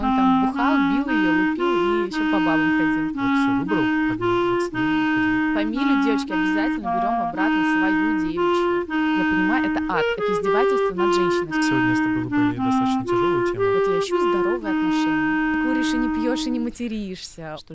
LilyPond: \new Staff \with { instrumentName = "clarinet" } { \time 4/4 \tempo 4 = 115 c'4 cis'4 dis'4 f'4 | dis'2 cis'4 dis'4 | f'4 dis'2 cis'4 | dis'4 ais4 dis'2 |
f'4 dis'2 ais'8 gis'8 | g'4 f'4 dis'4. d'8 | c'4 f'4 g'4 f'4 | dis'1 | }